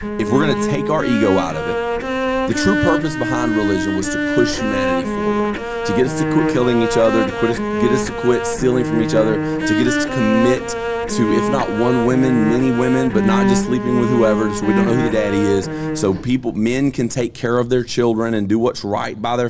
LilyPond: \new Staff \with { instrumentName = "cello" } { \time 4/4 \tempo 4 = 119 gis2 cis'4 ais4 | c'4 d'4 dis'2 | d'4 c'4 gis4 ais4 | dis4 ais4 c'8 ais8 gis4 |
ais4 dis2 dis'8 d'8 | c'4 ais4 gis4 ais4 | dis4 ais4 g4 gis4~ | gis4 g8 dis8 ais4 dis4 | }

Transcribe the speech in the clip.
if we're going to take our ego out of it, The true purpose behind religion was to push humanity forward, to get us to quit killing each other, to quit get us to quit stealing from each other, to get us to commit to, if not one woman, many women, but not just sleeping with whoever, so we don't know who the daddy is. So people, men can take care of their children and do what's right by their